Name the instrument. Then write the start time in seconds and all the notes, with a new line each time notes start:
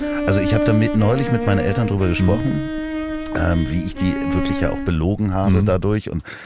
viola
0.00 D4
0.98 A#3
1.99 D#4
3.94 C#4